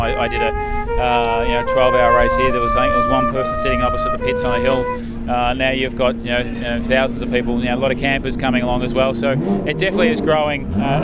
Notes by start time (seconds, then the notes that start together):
0.02 G#4
0.86 A#4
1.66 C5
2.48 D5
3.34 D#5
4.19 B4
5.00 A#4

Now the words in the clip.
I, I did a uh, you know 12-hour race here, there was I think it was one person sitting opposite the pits on a hill. Uh, now you've got you know, you know, thousands of people, you know, a lot of campers coming along as well. So it definitely is growing uh,